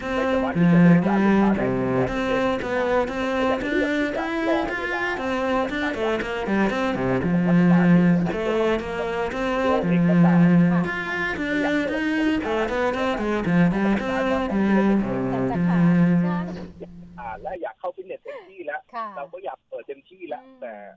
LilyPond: \new Staff \with { instrumentName = "cello" } { \time 4/4 \tempo 4 = 116 c'4 f4 g4 c4 | c'4 b4 c'4 d'4 | e'4 f'4 c'4 d'8 a8 | ais8 g8 c'8 c8 f2 |
a4 ais4 c'4 f4~ | f4 f'4 d'4 dis'4 | a8 b8 c'8 gis8 f8 g8 c'4 | g4 c4 f2 | }